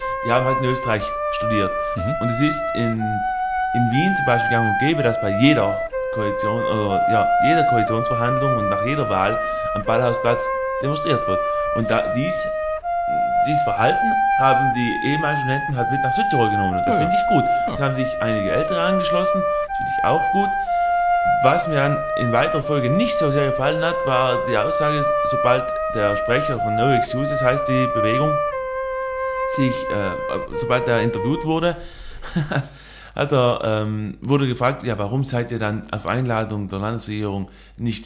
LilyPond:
\new Staff \with { instrumentName = "flute" } { \time 4/4 \tempo 4 = 61 c''4 d''4 e''4 fis''4 | g''4 e''4 c''4 f''4 | d''4 dis''4 c''4 d''4 | dis''4 f''4 g''4 gis''4 |
g''4 f''4 dis''4 d''4 | g''4 f''4 dis''4 d''4 | c''4 d''4 dis''4 f''8 dis''8 | d''4 c''2 ais'4 | }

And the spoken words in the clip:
die haben halt in Österreich studiert. Und es ist in, in Wien zum Beispiel gang und gäbe, dass bei jeder Koalition oder ja, jeder Koalitionsverhandlung und nach jeder Wahl am Ballhausplatz demonstriert wird. Und da, dies, dieses Verhalten haben die ehemaligen Studenten halt mit nach Südtirol genommen und das Ja, ja. finde ich gut. Es haben sich einige Ältere angeschlossen, das finde ich auch gut. Was mir dann in weiterer Folge nicht so sehr gefallen hat, war die Aussage, sobald der Sprecher von No Excuses heißt die Bewegung, sich, äh, sobald er interviewt wurde, hat er, ähm, wurde gefragt, ja, warum seid ihr dann auf Einladung der Landesregierung nicht